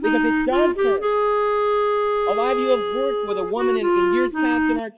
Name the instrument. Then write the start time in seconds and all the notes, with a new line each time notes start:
clarinet
0.00 D#4
0.49 F4
0.75 G4
0.99 G#4
3.56 F#4
3.79 F4
4.30 D#4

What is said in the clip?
Because it does hurt. A lot of you have worked with a woman in, in years past in our